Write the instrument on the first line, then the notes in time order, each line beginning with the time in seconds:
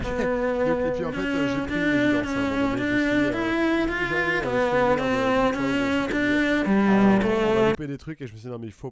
cello
0.03 B3
1.12 C#4
1.68 D4
2.24 C#4
2.78 D4
3.32 E4
3.88 F4
4.43 B3
4.98 C4
5.54 C#4
6.11 D4
6.65 G3
7.22 A3